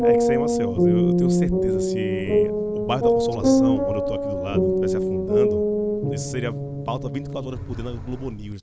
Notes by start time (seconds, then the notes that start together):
0.00 A#3
0.76 F3
1.50 F#3
2.28 G#3
3.01 A#3
3.42 C4
3.75 C#4
4.53 F#3
5.28 G#3
6.02 C#3